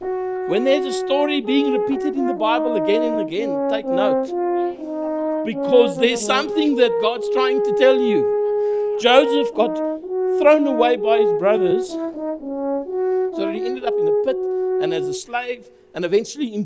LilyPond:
\new Staff \with { instrumentName = "horn" } { \time 4/4 \tempo 4 = 126 fis'2. gis'4 | fis'8 f'8 dis'2 cis'4 | c'4 f'4 dis'4. cis'8~ | cis'8 c'16 ais16 gis8 gis'8 ais'4 gis'4~ |
gis'2. ais'4 | dis'4 fis'4 dis'4 gis'4 | fis'4 e'8 dis'8 cis'4 fis'4 | e'8 fis'8 gis'4 fis'2 | }